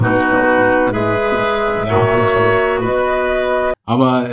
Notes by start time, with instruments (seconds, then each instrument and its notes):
0.00 bassoon B2, clarinet D#4, oboe F#4, flute B4
0.91 bassoon G#3, clarinet G#4, oboe B4, flute E5
1.88 bassoon A#3, clarinet F#4, oboe C#5
2.79 bassoon B3, oboe B4, flute D#5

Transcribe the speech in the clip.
man nicht mehr auswendig kann, die man früher so konnte. ja, alle vergessen, alle vergessen. Aber